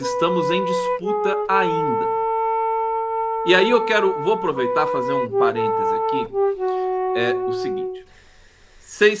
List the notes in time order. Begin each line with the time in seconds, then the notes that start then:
0.00 B4
1.00 G#4
1.48 A4
4.53 B4
5.28 G4
5.51 A4
6.29 G4
6.54 F#4